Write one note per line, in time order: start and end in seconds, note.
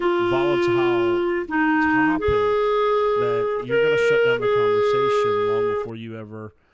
0.00 1.46 F4
1.48 2.18 D#4
2.18 3.64 G#4
3.68 4.39 A#4
4.39 5.85 G#4